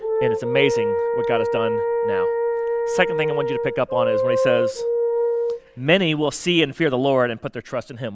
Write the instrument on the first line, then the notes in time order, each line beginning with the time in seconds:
horn
0.00 A4
0.41 A#4
3.88 C5
4.75 A#4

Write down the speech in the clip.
and it's amazing what God has done now. Second thing I want you to pick up on is when he says, Many will see and fear the Lord and put their trust in him.